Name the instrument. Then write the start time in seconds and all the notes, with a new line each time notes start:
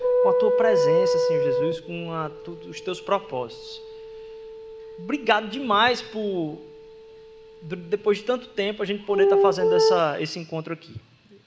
horn
0.00 B4
1.81 A4
9.08 G4
9.59 A4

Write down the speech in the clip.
com a tua presença, Senhor Jesus, com a, tu, os teus propósitos. Obrigado demais por, depois de tanto tempo, a gente poder estar fazendo essa, esse encontro aqui.